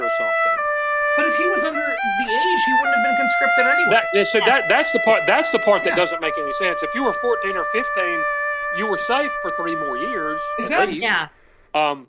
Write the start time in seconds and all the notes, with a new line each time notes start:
0.00 E5
0.57 D5
1.73 E5
1.98 G5
2.27 A5
2.84 F5
3.95 E5
6.22 D5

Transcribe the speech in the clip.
or something. But if he was under the age, he wouldn't have been conscripted anyway. That, yeah, so that that's the part that's the part that Yeah. doesn't make any sense. If you were 14 or 15, you were safe for three more years at least. Yeah. Um,